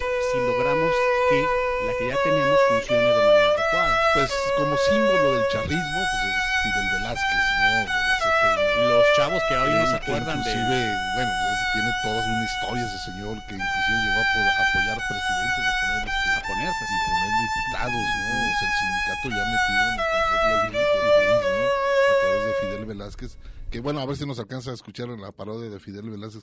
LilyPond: \new Staff \with { instrumentName = "violin" } { \time 4/4 \tempo 4 = 84 b'2. cis''4 | d''4 e''4 cis''2 | fis''2 g''4 fis''8 e''8 | d''4 e''4 fis''2~ |
fis''2. g''4~ | g''4 fis''4. g''8 a''4~ | a''4 gis''2 fis''4 | e''4 d''4 cis''2 | }